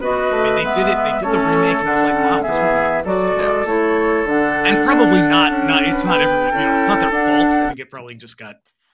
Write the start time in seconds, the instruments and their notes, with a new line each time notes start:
0.00 bassoon B3, clarinet F#4, oboe B4, flute D#5
0.30 bassoon A3
0.62 bassoon G#3, clarinet B3, flute E5
1.21 bassoon A3, clarinet C#4, oboe A4, flute C#5
1.81 bassoon D3, clarinet D4, flute F#5
2.12 clarinet C#4
2.42 bassoon E3, clarinet B3, oboe G#4, flute E5
3.04 bassoon F#3, clarinet F#4, oboe A4, flute D5
3.35 bassoon G#3
3.65 bassoon A3, clarinet E4, flute C#5
4.24 bassoon D3, clarinet D4, flute F#5
4.87 bassoon D4
5.48 bassoon C#4
5.90 oboe B4
6.04 bassoon B3, flute G5
6.50 bassoon C#4, clarinet E4, oboe A4
7.10 bassoon D4, clarinet D4, flute F#5